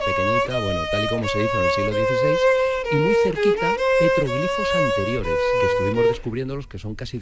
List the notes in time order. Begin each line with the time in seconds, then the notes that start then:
0.00 C#5
0.50 D#5
1.22 C#5
1.91 C5
2.83 A#4
3.35 G#4
3.56 A#4
3.77 C5
4.26 C#5
5.23 B4
5.94 A#4